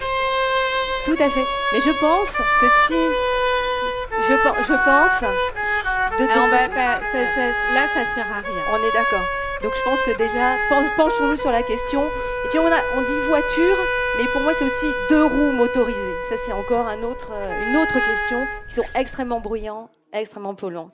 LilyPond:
\new Staff \with { instrumentName = "oboe" } { \time 4/4 \tempo 4 = 103 c''2 cis''2 | d''4 b'2 a'8. gis'16 | fis'4 b'8 gis'8 fis'8 a'4 gis'16 fis'16 | gis'2~ gis'8 cis''4.~ |
cis''8 c''4 gis'4. ais'8 b'8~ | b'1~ | b'1~ | b'2 gis'2 | }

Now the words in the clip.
Tout à fait. Mais je pense que si. Je, je pense. De, on va pas, ça, ça, là, ça sert à rien. On est d'accord. Donc, je pense que déjà, penchons-nous sur la question. Et puis, on, a, on dit voiture, mais pour moi, c'est aussi deux roues motorisées. Ça, c'est encore un autre, euh, une autre question qui sont extrêmement bruyants, extrêmement polluants.